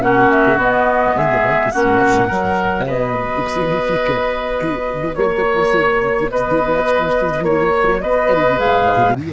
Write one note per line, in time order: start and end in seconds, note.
0.00 0.56 A#3
0.00 0.57 C#4
0.00 1.16 F#4
0.00 0.30 F#5
0.30 0.59 E5
0.56 1.14 B3
0.56 1.72 B3
0.56 1.17 D#5
1.14 1.71 G#3
1.14 1.72 G#4
1.14 1.71 E5
1.71 2.30 A#3
1.71 2.28 C#4
1.71 2.27 F#4
1.71 2.85 F#5
2.27 2.87 F#3
2.27 8.56 F#4
2.27 2.84 A#4
2.86 5.15 B3
2.86 5.15 B4
2.86 5.14 D#5
5.14 6.30 A#3
5.14 6.28 C#5
5.14 6.31 C#5
6.30 7.42 B3
6.30 7.44 B4
6.30 7.45 D#5
7.42 7.99 A#3
7.42 8.01 C#5
8.01 8.58 B3
8.01 9.15 B4
8.01 8.58 D#5
8.57 9.15 G#3
8.57 9.14 G#4
8.57 9.15 F5